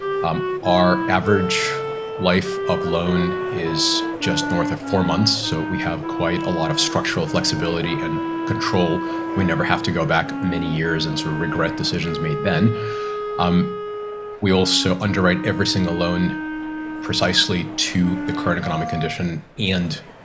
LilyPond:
\new Staff \with { instrumentName = "clarinet" } { \time 4/4 \tempo 4 = 100 g'8 fis'8 e'4 a'2 | g'4 fis'4 e'4 d'4 | cis'4 dis'4 e'2 | dis'4 e'2.~ |
e'4 cis'4 dis'2 | gis'1 | cis'4 dis'2.~ | dis'2 d'4 ais4 | }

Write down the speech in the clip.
Um, our average life of loan is just north of four months, so we have quite a lot of structural flexibility and control. We never have to go back many years and sort of regret decisions made then. Um, we also underwrite every single loan precisely to the current economic condition and